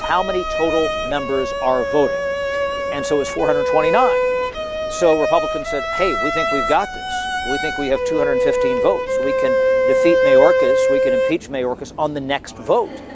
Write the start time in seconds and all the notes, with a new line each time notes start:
0.00 D#5
1.13 C#5
3.38 B4
4.53 D#5
5.64 E5
6.78 F#5
7.93 B4
9.06 C5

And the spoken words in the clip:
How many total members are voting? And so it was 429. So Republicans said, hey, we think we've got this. We think we have 215 votes. We can defeat Mayorkas, we can impeach Mayorkas on the next vote.